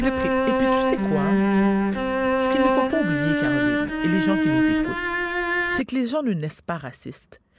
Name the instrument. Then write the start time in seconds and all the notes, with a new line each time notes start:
cello
0.00 C4
0.97 G3
1.94 C4
2.90 D4
3.88 D#4
4.84 F4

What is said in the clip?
le prix. Et puis, tu sais quoi? Ce qu'il ne faut pas oublier, Caroline, et les gens qui nous écoutent, c'est que les gens ne naissent pas racistes.